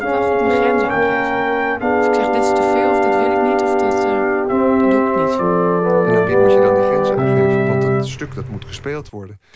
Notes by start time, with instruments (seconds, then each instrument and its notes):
0.00 tuba C#4, trombone C#4, horn G#4, trumpet F5
0.46 tuba B3
0.89 tuba A#3, horn A#4, trumpet G5
1.80 tuba B3, trombone D4, horn G#4, trumpet F5
2.24 horn G4
4.48 trombone C4, tuba C4, trumpet E5
5.37 tuba F3, horn A4, trumpet D5
5.82 trombone B3
6.04 trombone A3
6.27 tuba G3, trombone B3, horn G4
7.16 tuba C3, trombone G3, trumpet E5